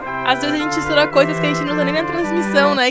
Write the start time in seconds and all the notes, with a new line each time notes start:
0.00 C3 E4 C5 G5
0.28 B4
0.58 D3 F4 A4 F5
0.84 B4
1.11 E3 G4 C5 E5
1.66 F3 A4 D5
1.94 D3 F4
2.22 G3 D4 B4
2.53 G4
2.63 F4